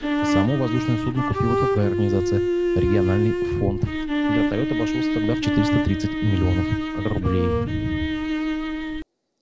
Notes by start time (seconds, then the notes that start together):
0.02 D4
0.47 D#4
1.15 D4
1.33 G4
1.81 F4
3.86 D#4
4.08 D4
4.52 D#4
5.42 D4
5.87 D#4
7.22 A#3
7.67 D#4